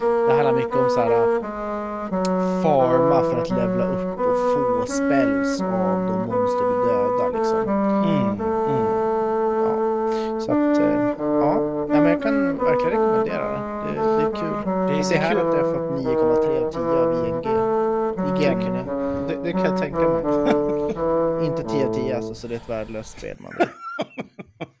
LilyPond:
\new Staff \with { instrumentName = "bassoon" } { \time 4/4 \tempo 4 = 86 ais4 b8 ais8 gis4 fis4 | e4 fis4 b4 cis'4 | fis4 b4. a8 g4 | a2. d'4 |
d4 d'8 cis'8 b8 a8 gis4 | a8 gis8 fis4 e4 dis4 | e4 a4 fis4 cis4 | fis8 e8 d4 e4 a,4 | }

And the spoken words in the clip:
det handlar mycket om så här farma för att levla upp och få spells av de monster du dödar liksom. Mm, mm. Ja, så att eh, ja, Nej, men jag kan verkligen rekommendera det. Det, det är kul. Det, jag det, ser är här kul. att det har fått 9,3 av 10 av ING. IGN menar jag. Det, det kan jag tänka mig. Inte 10 av 10 alltså, så det är ett värdelöst spel man.